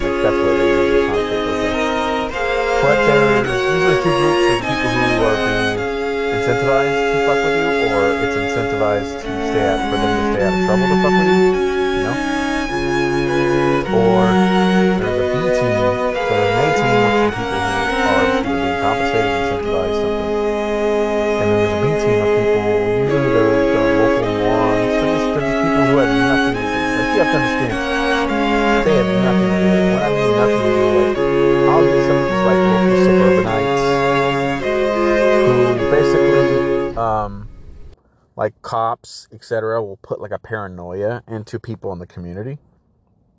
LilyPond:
<<
  \new Staff \with { instrumentName = "violin" } { \time 4/4 \tempo 4 = 52 cis''4 dis''4 f''4 fis''8 ais''8 | gis''8 fis''8 f''2. | fis''4 a''4 gis''2 | fis''4 dis''4 f''4 fis''4 |
f''4 dis''2. | cis''4 dis''4 e''8 fis''8 gis''4 | fis''8 f''8 dis''2 cis''4~ | cis''4 f''4 dis''4 cis''4 | }
  \new Staff \with { instrumentName = "violin" } { \time 4/4 gis'4. ais'8 c''4 cis''4 | dis''4 cis''2.~ | cis''2.~ cis''8 b'8 | ais'4 b'2 ais'4 |
gis'1~ | gis'1 | cis''2 c''4 gis'4 | ais'8 c''8 cis''4 c''4 gis'4 | }
  \new Staff \with { instrumentName = "viola" } { \time 4/4 f'4 dis'4 gis'4 fis'8 f'8 | dis'8 gis'2.~ gis'8 | cis'4 fis'4. dis'8 f'4 | fis'2 gis'4 cis'4~ |
cis'4 c'2. | e'4 dis'4 cis'4 dis'4 | cis'4 ais'4 gis'8 fis'8 f'4 | fis'4 gis'4 fis'16 f'16 fis'8 f'4 | }
  \new Staff \with { instrumentName = "cello" } { \time 4/4 cis'4 c'4 ais8 gis8 ais4 | c'4 cis'2. | a8 gis8 fis4 cis'4 cis4 | fis4 b4 ais8 gis8 ais8 c'8 |
cis'4 gis2. | cis'4 c'4 cis'4 c'4 | ais8 gis8 fis4 gis4 cis4 | fis4 cis4 gis4 cis4 | }
>>